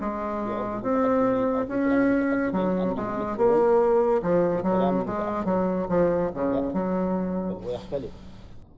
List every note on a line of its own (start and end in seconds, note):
0.00 0.82 G#3
0.82 1.66 C4
1.67 2.52 C#4
2.52 2.94 F#3
2.96 3.36 G#3
3.36 4.21 A#3
4.22 4.62 F3
4.62 5.05 F#3
5.05 5.45 G#3
5.45 5.87 F#3
5.88 6.30 F3
6.34 6.73 C#3
6.73 7.57 F#3